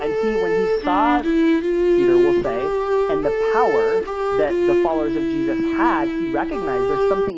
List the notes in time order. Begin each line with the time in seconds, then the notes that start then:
0.00 A4
0.82 D4
1.23 E4
1.62 F4
2.44 G4
3.23 A4
4.05 G4
4.48 F4
4.91 E4
6.52 G4